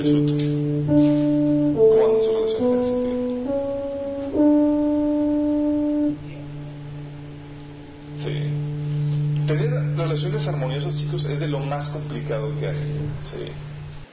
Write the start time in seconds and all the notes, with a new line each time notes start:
0.00 D3
0.87 D4
1.75 A3
2.58 B3
3.45 C#4
4.35 D4
6.08 D3